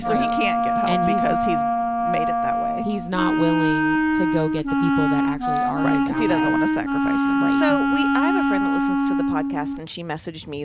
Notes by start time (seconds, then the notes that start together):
0.00 A#3
3.13 D#4
4.63 C#4
5.37 B3
5.72 C#4
6.10 D#4
6.82 C#4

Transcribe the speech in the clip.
So he can't get help And because he's made it that way, he's not willing to go get the people that actually are right? his Because he doesn't want to sacrifice them. Right. So we I have a friend that listens to the podcast and she messaged me